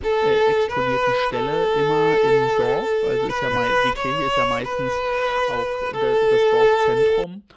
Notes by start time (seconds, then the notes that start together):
0.03 A4
0.68 B4
1.32 A4
3.29 B4
3.95 C#5
4.64 B4
5.93 A4